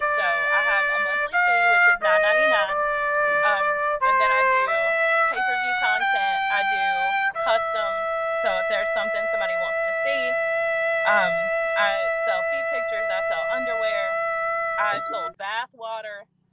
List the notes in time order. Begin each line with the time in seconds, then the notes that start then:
0.00 D5
1.32 F5
2.01 D#5
2.68 D5
4.00 C5
4.67 E5
5.35 F#5
5.99 G5
7.34 E5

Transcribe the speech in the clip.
So I have a monthly fee which is nine ninety nine. Right. Um, and then I do pay per view content. I do customs. So if there's something somebody wants to see, um, I sell feet pictures. I sell underwear. I've sold bath water.